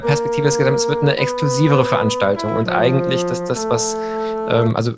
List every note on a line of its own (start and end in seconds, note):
0.02 1.16 A#3
1.16 2.34 B3
2.35 2.64 E4
2.64 3.52 F3
3.53 4.71 A3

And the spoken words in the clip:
Perspektive, dass es wird eine exklusivere Veranstaltung und eigentlich, dass das, was also